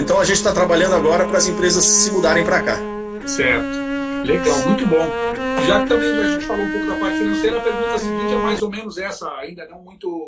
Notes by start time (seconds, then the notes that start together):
0.00 G#3
3.21 C#4
4.26 C4
4.82 A#3
5.36 C4
5.87 D4
6.40 D#4
7.50 A#3
8.01 G#3